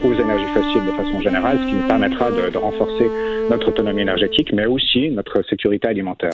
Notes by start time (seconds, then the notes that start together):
0.00 D4
1.25 C4
2.18 A#3
2.53 A3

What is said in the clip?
aux énergies fossiles de façon générale, ce qui nous permettra de, renforcer notre autonomie énergétique, mais aussi notre sécurité alimentaire.